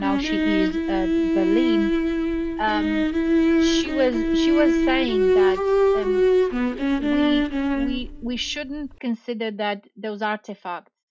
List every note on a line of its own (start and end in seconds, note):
0.00 0.23 C#4
0.23 0.71 D#4
0.71 2.65 E4
2.67 3.13 D#4
3.13 3.85 E4
3.86 4.10 D#4
4.13 5.08 E4
5.08 5.55 F#4
5.55 6.02 G4
6.02 6.50 F#4
6.51 6.75 B3
6.78 7.01 C#4
7.01 7.50 D4
7.50 7.98 C#4